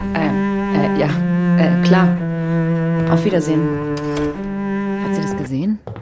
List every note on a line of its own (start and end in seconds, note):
0.00 1.08 G3
1.08 2.17 F3
2.19 3.28 E3
3.31 4.34 D3
4.34 5.43 G3